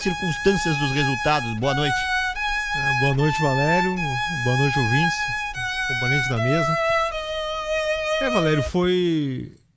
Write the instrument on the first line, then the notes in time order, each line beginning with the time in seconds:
violin
0.00 G#5
1.63 F#5
2.35 G#5
3.18 A5
3.96 G#5
5.54 F#5
6.36 E5
7.11 D#5